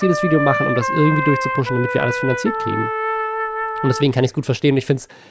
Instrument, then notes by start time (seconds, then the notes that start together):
trumpet
0.00 D5
0.81 C5
1.65 B4
2.45 A4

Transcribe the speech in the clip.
jedes Video machen, um das irgendwie durchzupushen, damit wir alles finanziert kriegen. Und deswegen kann ich es gut verstehen. Und ich finde es